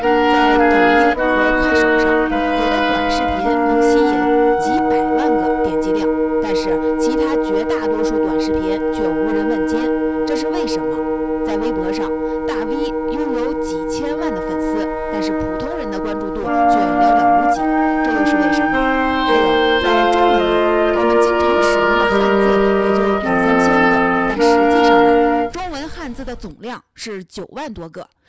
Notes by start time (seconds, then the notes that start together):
0.00 A#3 D4 A#4 F#5
0.58 G#4 F5
1.13 B3 D#4 F#4 D#5
1.69 A#3
2.28 G#3 B4 F5
3.42 A#3 D4 A#4
3.98 F#5
4.57 D#3 D#4
5.67 G5
14.15 D#4
16.42 A#3 D4 F5
17.54 D#4 G5
18.12 D4
18.71 C4 C5
19.26 A#3
19.80 A3 F4 F5
20.38 D#5
20.94 A#3 A#4 D5
21.56 G#3
22.08 G3 G4 D#5
23.22 F3 C4 A4
24.35 A#3 D4 A#4 F5